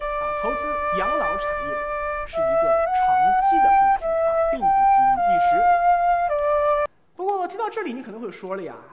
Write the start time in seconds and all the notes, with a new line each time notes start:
0.00 D5
2.32 E5
2.86 F#5
3.41 G5
4.00 E5
4.60 G5
5.16 F5
6.29 D5